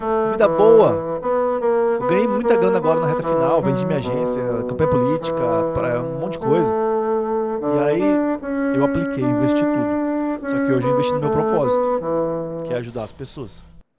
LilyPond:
\new Staff \with { instrumentName = "bassoon" } { \time 4/4 \tempo 4 = 150 a4 e2 b4 | ais4 b4 ais4 b4 | e4 fis4 b,2 | b4 e2. |
a2. d4 | d'4 cis'2 d'4~ | d'2 cis'4 b4 | a4 b4 e2 | }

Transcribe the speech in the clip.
Vida boa. Eu ganhei muita grana agora na reta final, vendi minha agência, campanha política, um monte de coisa. E aí eu apliquei, investi tudo. Só que hoje eu investi no meu propósito, que é ajudar as pessoas.